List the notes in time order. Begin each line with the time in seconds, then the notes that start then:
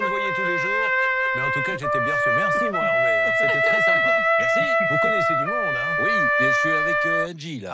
0.00 C5
1.82 D5
2.73 E5
5.45 D5